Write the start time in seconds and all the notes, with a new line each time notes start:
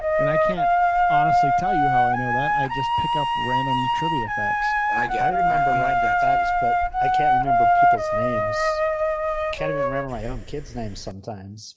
0.00 D#5
0.55 F5
1.61 F#5
2.13 G#5
2.68 A#5
4.27 G#5
5.07 F#5
5.31 F5
6.91 F#5
7.45 F5
7.96 D#5
9.56 C#5